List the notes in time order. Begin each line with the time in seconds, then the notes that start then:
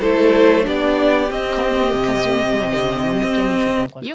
0.00 A3 E4 A4 C5
0.62 B3 D4 G4 D5
1.30 C4 D#5
1.92 C3
3.22 C4